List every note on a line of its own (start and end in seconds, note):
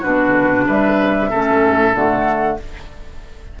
0.00 0.67 B2
0.00 1.30 D4
0.00 0.64 F#4
0.00 0.67 B4
0.66 1.32 G3
0.66 1.29 B4
0.66 1.95 E5
1.29 1.94 A3
1.29 1.95 C#4
1.29 2.57 A4
1.94 2.58 D3
1.94 2.59 A3
1.94 2.59 F#5